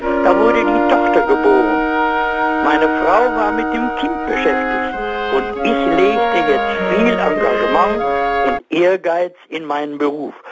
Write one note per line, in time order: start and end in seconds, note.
0.00 0.60 C#4
0.00 1.24 F4
0.00 4.29 A#4
0.00 0.64 D5
0.60 1.22 D4
0.60 1.25 F5
1.25 4.31 D#4
1.25 4.93 D#4
1.25 5.54 F#5
4.29 4.93 C4
4.29 4.90 G#4
4.91 5.55 G#3
4.91 6.15 G#4
4.91 5.53 C5
5.55 6.14 C#4
5.55 7.35 C#5
5.55 6.75 F5
6.14 6.44 A#3
6.14 7.36 A#4
6.46 6.76 G#3
6.75 7.35 F#3
6.75 7.98 D#5
7.35 7.96 G#3
7.35 8.58 G#4
7.35 7.97 C5
7.98 8.59 C#3
7.98 8.59 C#5
7.98 8.59 F5